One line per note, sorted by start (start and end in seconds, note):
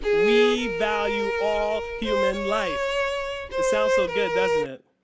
0.03 0.57 G#4
0.57 2.03 A#4
2.03 2.32 C5
2.32 3.49 C#5
3.51 4.07 C5
4.07 4.65 A#4